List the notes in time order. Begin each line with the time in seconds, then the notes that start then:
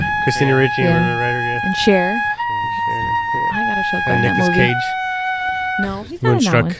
0.00 G#5
2.37 A#5
3.53 G#5
4.68 F#5